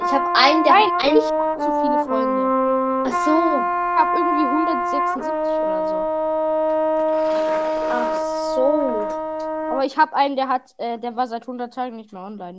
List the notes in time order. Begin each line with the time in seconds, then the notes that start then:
0.00 F4
1.05 D#4
1.57 D4
2.05 C4
3.11 F4
5.18 D#4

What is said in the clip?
Ich habe einen, der Nein, hat einen. ich habe zu viele Freunde. Ach so. Ich habe irgendwie 176 oder so. Ach so. Aber ich habe einen, der hat, äh, der war seit 100 Tagen nicht mehr online.